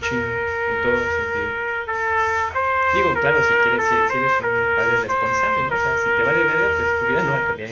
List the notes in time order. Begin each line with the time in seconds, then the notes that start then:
0.01 A#4
1.87 A4
2.54 C5
3.15 A#4
3.78 A4
4.09 C5
4.42 A#4
5.08 C5
5.70 A#4